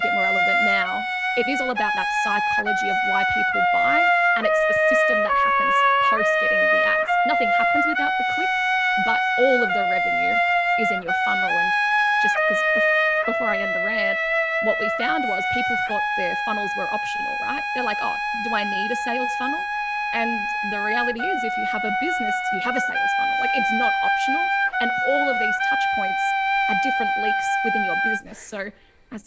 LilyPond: \new Staff \with { instrumentName = "trumpet" } { \time 4/4 \tempo 4 = 68 f''4 fis''4 gis''4 fis''4 | f''4 dis''4 cis''4 dis''4 | f''4 fis''2 f''4~ | f''8 fis''8 gis''4 dis''4 e''4~ |
e''4 fis''4 gis''2~ | gis''1 | fis''2 g''2 | fis''4 g''2. | }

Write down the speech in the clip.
bit more relevant now, it is all about that psychology of why people buy. And it's the system that happens post getting the ads. Nothing happens without the click, but all of the revenue is in your funnel. And just because bef- before I end the rant, what we found was people thought their funnels were optional, right? They're like, oh, do I need a sales funnel? And the reality is, if you have a business, you have a sales funnel. Like it's not optional. And all of these touch points are different leaks within your business. So as